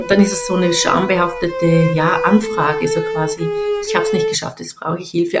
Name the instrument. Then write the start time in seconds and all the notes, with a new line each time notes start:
violin
0.00 B4
1.48 C5
1.95 B4
2.41 A4
3.38 G#4
3.87 A4